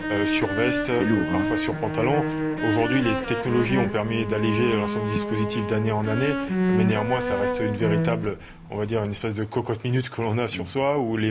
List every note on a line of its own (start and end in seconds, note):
0.00 0.43 D#4
0.45 0.88 D4
0.89 1.72 D#4
1.72 2.57 D#3
2.57 2.79 D#4
2.82 3.03 D4
3.03 3.23 C4
3.23 3.45 A#3
3.46 3.67 G#3
3.68 3.88 G3
3.88 6.03 G#3
6.04 6.47 C#4
6.48 6.91 F#3
6.92 7.79 B3
7.79 8.22 E3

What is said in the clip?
euh, surveste, lourd, parfois hein. sur pantalon. Aujourd'hui, les technologies ont permis d'alléger l'ensemble du dispositif d'année en année, mais néanmoins, ça reste une véritable, on va dire, une espèce de cocotte minute que l'on a sur soi, où les